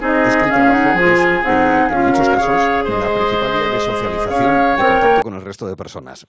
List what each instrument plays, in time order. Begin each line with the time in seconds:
0.00 bassoon C4, clarinet D#4, oboe G#4, flute D#5
0.47 clarinet C#4, bassoon C#4, flute F5
0.71 clarinet D#4, flute F#5
0.94 bassoon F3, clarinet F4, flute G#5
1.43 bassoon C4, clarinet D#4, flute F#5
1.88 bassoon C#4, clarinet F4, flute F5
2.12 clarinet F#4, oboe A#4
2.37 bassoon C#3, clarinet G#4, oboe C#5
2.84 bassoon G#3, oboe C5, flute D#5
4.29 bassoon C#4, oboe C#5, flute F5
4.77 bassoon C4, clarinet A#4, flute G5
5.01 bassoon A#3